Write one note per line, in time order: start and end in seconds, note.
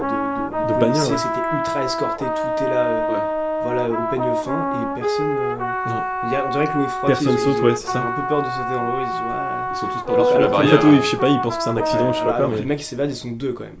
0.00 0.51 C#4
0.51 1.07 D#4
1.08 2.20 E4
2.20 3.89 D#4
3.90 4.17 E4
4.17 4.45 D#4
4.45 5.00 C#4
5.00 5.56 G#4
5.59 7.24 F#4
7.24 7.80 G#4
7.86 10.05 F#4
10.05 10.61 B3
10.64 11.18 G#4
11.18 11.46 F#4
11.49 11.77 E4
11.78 12.34 D#4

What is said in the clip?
de, De policiers, bagnoles, ouais. c'était ultra escorté, tout est là, euh, Ouais. Voilà, au peigne fin, et personne. euh, Non. Il y a- on dirait que l'eau est froide. Personne ils- saute, ils- ouais, c'est ils ça. ont un peu peur de sauter dans l'eau, ils se disent, ouais. Ils sont tous par-dessus la alors qu'en En barrière. fait, oui, je sais pas, il pense que c'est un accident, Ouais, je sais pas alors, quoi. alors que mais- les mecs qui s'évadent, ils sont deux quand même.